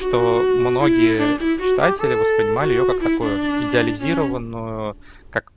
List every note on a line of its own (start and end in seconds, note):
0.00 0.80 F#4
0.80 1.18 E4
1.18 1.38 D4
1.40 1.59 E4
1.59 1.79 F#4
1.80 1.98 G4
1.98 2.59 A4
2.59 3.00 F#4
3.00 3.20 E4
3.20 3.99 D4
3.99 4.39 C#4